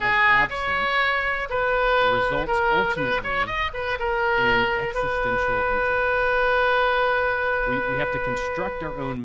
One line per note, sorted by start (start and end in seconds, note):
0.00 0.49 G#4
0.49 1.48 C#5
1.49 2.47 B4
2.47 2.96 A#4
2.96 3.21 B4
3.23 3.46 C#5
3.46 3.71 D#5
3.73 3.98 B4
3.99 4.94 A#4
4.94 9.16 B4